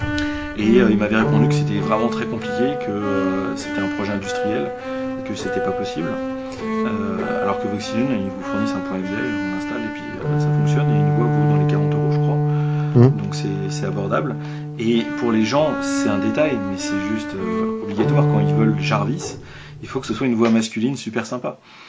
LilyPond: \new Staff \with { instrumentName = "double bass" } { \time 4/4 \tempo 4 = 100 d'4 g4 d4 a4 | b4 cis'4 d'4 b4 | c'4 b4 c'4 a4 | b4 c'4 cis'4 d'4~ |
d'4 d2.~ | d1~ | d4 d'4 cis'2 | d'4 a4 d2 | }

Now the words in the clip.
Et euh, ils m'avaient répondu que c'était vraiment très compliqué, que euh, c'était un projet industriel et que c'était pas possible. Alors que Voxygen, ils vous fournissent un point exe, on l'installe et puis ça fonctionne et une voix vaut dans les 40 euros, je crois. Mmh. Donc c'est abordable. Et pour les gens, c'est un détail, mais c'est juste obligatoire. Quand ils veulent Jarvis, il faut que ce soit une voix masculine super sympa.